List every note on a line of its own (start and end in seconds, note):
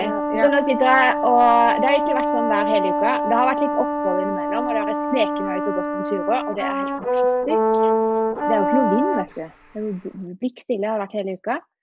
0.00 6.58 D4
6.58 7.02 C#4
7.03 7.47 B3
7.47 8.35 A3
8.39 9.27 D4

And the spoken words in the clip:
Eh, ja. Så nå sitter jeg og Det har ikke vært sånn hver hele uka. Det har vært litt opphold innimellom, og det har jeg sneket meg ut og gått noen turer, og det er helt fantastisk. Det er jo ikke noe vind, vet du. Det er jo blikkstille blikk stille har vært hele uka.